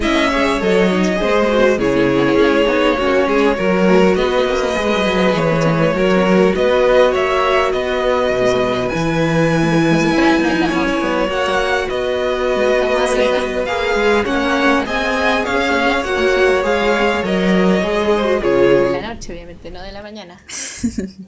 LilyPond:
<<
  \new Staff \with { instrumentName = "violin" } { \time 4/4 \tempo 4 = 101 e''4 dis''2 cis''4~ | cis''2. dis''4~ | dis''4 cis''2 dis''4 | e''4 dis''2 gis''4~ |
gis''2. fis''4 | dis''2. f''4 | fis''4 gis''4 f''4 fis''4 | f''4 dis''2 cis''4 | }
  \new Staff \with { instrumentName = "violin" } { \time 4/4 dis''8 cis''4. c''4 gis'4~ | gis'4 fis'8 gis'8 ais'4 b'4~ | b'2 ais'4 b'4 | cis''4 b'2.~ |
b'2 cis''2 | b'1 | cis''4 dis''4 cis''2~ | cis''2~ cis''8 c''8 gis'4 | }
  \new Staff \with { instrumentName = "viola" } { \time 4/4 e'8 gis'8 a'8 dis'8 gis'8 fis'8 e'4~ | e'8 dis'8 cis'4 fis'2 | gis'2 fis'2~ | fis'2. e'4~ |
e'2. fis'4~ | fis'2. gis'4 | cis'4 gis'2 fis'4 | gis'4 ais'4 gis'8. fis'16 f'4 | }
  \new Staff \with { instrumentName = "cello" } { \time 4/4 cis'4 fis4 gis4 cis4 | cis'8 b8 ais8 gis8 fis4 b8 ais8 | gis8 fis8 e4 fis4 b4 | ais4 b4 b,4 e4~ |
e4 e'8 dis'8 cis'8 b8 ais4 | b2. ais8 gis8 | ais4 c'4 cis'4 ais4 | gis4 fis4 gis4 cis4 | }
>>